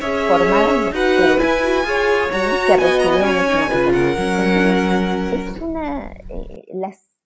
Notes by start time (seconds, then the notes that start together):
0.00 C#4 G#4 C#5 E5
0.91 D#4 F#4 B4 F#5
1.38 E4 G#5
1.61 F#4
1.84 F4 G#4 C#5
2.30 F#4 A#5
2.77 B3 D#5 G#5
2.99 A#5
3.12 G#5
3.20 C#4 C#5
3.47 D#4
3.69 C#3 F4 B4
3.92 A#4 F#5
4.16 F#3 C#4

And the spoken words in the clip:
formada en Moscú y que residía en ese momento en México. Entonces, es una, eh, las,